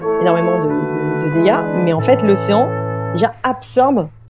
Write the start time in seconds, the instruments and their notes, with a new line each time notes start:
0.00 trombone A3, tuba A3, horn E4, trumpet C#5
0.67 tuba D3, horn F#4, trumpet B4
1.32 tuba E3, trombone G#3, horn E4
1.63 horn D4
1.95 tuba A2, trombone E3, horn C#4, trumpet A4